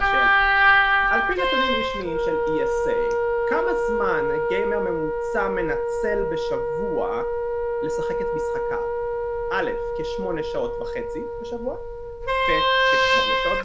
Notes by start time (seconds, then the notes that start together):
0.00 G4
1.37 C5
2.04 A#4
12.26 C5